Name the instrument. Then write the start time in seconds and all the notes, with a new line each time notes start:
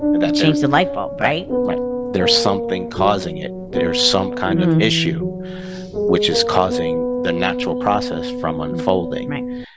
tuba
0.00 D4
0.73 C#4
1.50 B3
2.19 A#3
2.96 F#3
3.73 B3
4.44 E3
5.19 F#3
5.93 G#3
6.31 A#3
6.67 B3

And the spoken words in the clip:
And that change the light bulb, right? Right. There's something causing it. There's some kind mm. of issue which is causing the natural process from mm. unfolding. Right.